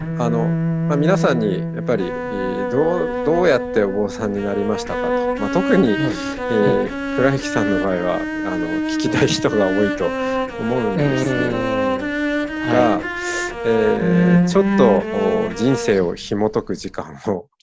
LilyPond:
\new Staff \with { instrumentName = "cello" } { \time 4/4 \tempo 4 = 120 e1 | b1~ | b8. ais4 b4 cis'4 dis'16~ | dis'16 cis'8 b4 cis'4 d'4 dis'16~ |
dis'2. d'4 | c'4 ais4 dis'8 d'8 c'4 | d'4 dis'4 f'4 ais4 | f4 g4 a4 ais4 | }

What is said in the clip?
あの、まあ、皆さんにやっぱりえーどうどうやってお坊さんになりましたかと、まあ、特に、うんうんえープラユキさんの場合はあの聞きたい人が多いと思うんですうんはいが、えーちょっとお人生を紐解く時間を